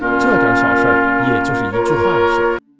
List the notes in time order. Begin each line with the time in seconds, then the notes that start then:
0.00 A#2 C#4 F4 A#4
1.71 A#3 F4 A#4 C#5